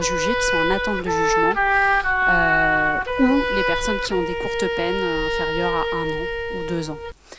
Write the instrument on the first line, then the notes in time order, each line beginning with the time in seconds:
oboe
0.00 B4
1.05 A4
1.54 G4
2.03 F#4
3.06 B4
4.10 A#4